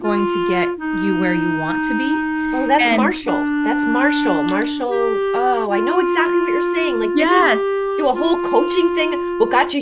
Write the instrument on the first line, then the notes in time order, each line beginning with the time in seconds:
clarinet
0.00 F4
0.77 D#4
3.24 D4
4.87 G4
5.68 F4
7.27 G4
8.13 F4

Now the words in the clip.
going to get you where you want to be. oh that's And- marshall that's marshall marshall oh i know exactly what you're saying like Yes. do a whole coaching thing what got you